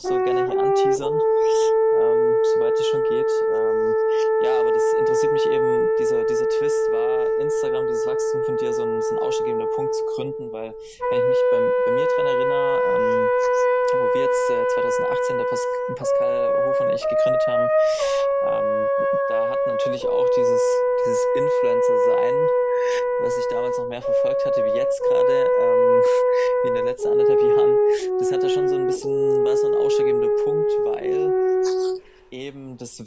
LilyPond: \new Staff \with { instrumentName = "horn" } { \time 4/4 \tempo 4 = 60 fis'8 g'8 a'2.~ | a'1~ | a'2. b'4~ | b'1 |
cis''4 dis''4 cis''2 | b'1 | cis''4 b'2 gis'4 | fis'4 gis'2 fis'4 | }